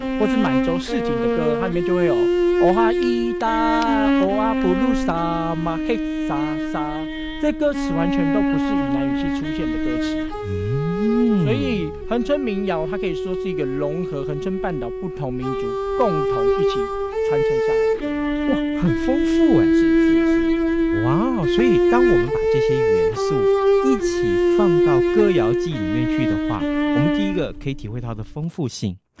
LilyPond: \new Staff \with { instrumentName = "viola" } { \time 4/4 \tempo 4 = 70 c'4 ais4 f'2 | dis'8 cis'8 c'4 dis'2~ | dis'4 cis'2 dis'4 | gis'2 fis'2~ |
fis'2 g'2 | a'4 d'4 e'2~ | e'4 f'4 a'4 g'4 | f'2 dis'4 d'4 | }